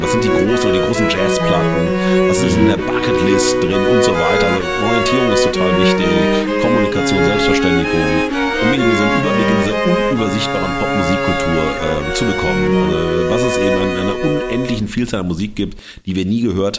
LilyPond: <<
  \new Staff \with { instrumentName = "violin" } { \time 4/4 \tempo 4 = 130 b'8 cis''8 dis''4 e''8 dis''4 cis''8~ | cis''2 b'2 | dis''4 f''4 fis''8 f''8 dis''4 | cis''4 dis''4 c''4 f''4~ |
f''8 fis''8 gis''4 fis''4 f''4 | dis''2 f''2~ | f''2 fis''4. dis''8~ | dis''1 | }
  \new Staff \with { instrumentName = "violin" } { \time 4/4 fis'4 b'2.~ | b'4 ais'4 fis'2 | b'2 cis''4. b'8 | ais'2 gis'2~ |
gis'2 ais'8 c''8 cis''4~ | cis''4 c''4 cis''2~ | cis''2. ais'4 | b'1 | }
  \new Staff \with { instrumentName = "viola" } { \time 4/4 dis'8 e'8 fis'4 e'8 fis'8 gis'4 | fis'4. e'8 dis'2 | fis'4 gis'4 fis'2~ | fis'4 dis'2 cis'4~ |
cis'4 dis'4 cis'8 dis'8 f'8 cis'8 | ais'4 gis'2.~ | gis'2 fis'2~ | fis'1 | }
  \new Staff \with { instrumentName = "cello" } { \time 4/4 b,4 b8 ais8 gis8 fis8 e4 | fis4 fis,4 b,2 | b4 ais8 gis8 ais4 b4 | fis4 g4 gis4 cis4 |
cis'4 c'4 ais4 gis4 | g4 gis4 cis2~ | cis4 cis'8 b8 ais4 fis4 | b1 | }
>>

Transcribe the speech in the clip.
Was sind die großen oder die großen Jazzplatten? Was ist mhm. in der Bucketlist drin und so weiter? Also Orientierung ist total wichtig, Kommunikation, Selbstverständigung, um irgendwie so einen Überblick in dieser unübersichtbaren Popmusikkultur äh, zu bekommen. Also was es eben an einer unendlichen Vielzahl an Musik gibt, die wir nie gehört